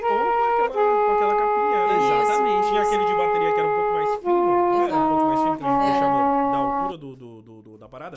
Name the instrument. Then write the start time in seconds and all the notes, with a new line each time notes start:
saxophone
0.00 A#4
0.73 G#4
4.21 F4
4.87 D#4
5.58 C#4